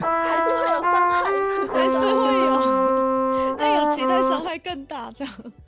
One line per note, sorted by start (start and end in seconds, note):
0.02 0.82 E4
0.82 1.24 F4
1.25 1.67 G4
1.71 3.58 C4
3.58 3.98 D4
3.98 4.40 C4